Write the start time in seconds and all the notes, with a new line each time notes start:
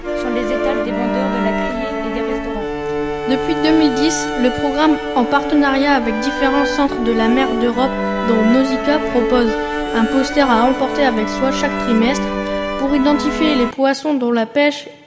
0.00 A#3 D4 F4 D5
0.45 A3
0.84 G3 A#4 E5
1.71 A3 C#4 A4
2.59 D3 D4 F#5
4.30 D4
5.16 C#4
5.98 B3 B4 G5
6.87 A3 F#4 F#5
7.72 G3 B4 E5
8.57 A3 C#4 A4
9.43 D4 F#5
9.88 C#4
10.31 B3 B4
10.75 A3
11.15 G3 E5
12.01 D5
12.85 G#3 E5
12.92 B3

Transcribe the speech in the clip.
sur les étals des vendeurs de la criée et des restaurants. Depuis 2010, le programme, en partenariat avec différents centres de la mer d'Europe, dont Nausicaa, propose un poster à emporter avec soi chaque trimestre pour identifier les poissons dont la pêche